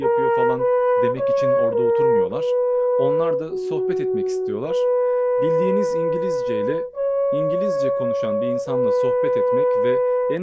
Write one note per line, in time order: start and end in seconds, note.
0.01 0.58 A#4
0.58 1.15 B4
1.16 1.71 C#5
1.71 2.29 A#4
2.30 3.46 B4
3.49 4.63 F#4
4.63 6.93 B4
6.93 8.66 C#5
8.66 10.37 B4